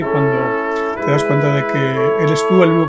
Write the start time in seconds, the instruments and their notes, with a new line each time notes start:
0.00 tuba A3, trombone C#4, horn E4, trumpet A4
0.96 tuba G#3, trombone E4, trumpet B4
1.92 tuba A3, horn A4, trumpet C#5